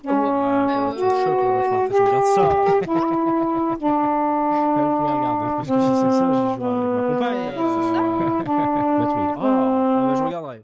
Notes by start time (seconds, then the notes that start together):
0.00 C#4
0.95 F#4
1.88 G4
2.83 E4
3.78 D4
5.64 C4
6.57 B3
7.53 E4
8.43 D4
9.38 C4